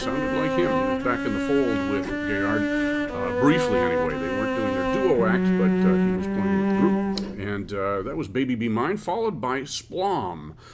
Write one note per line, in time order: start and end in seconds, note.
0.00 1.00 C4
1.00 2.04 C#4
2.08 3.08 D4
3.08 4.11 B3
4.11 5.14 C4
5.17 6.19 F#3
6.19 7.22 G3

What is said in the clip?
Sounded like him. He was back in the fold with Gaillard, uh, briefly anyway. They weren't doing their duo act, but uh, he was playing with the group. And uh, that was Baby Be Mine, followed by Sploghm,